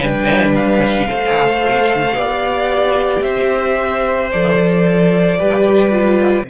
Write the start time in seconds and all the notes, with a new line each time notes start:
0.00 G3 D4 B4 G5
0.55 F5
1.08 A3 A4 C5
2.16 B3 G4 D5
3.21 C4 C5 E5
4.31 F3 A4 D5
5.38 G3 G4 B4
5.90 F4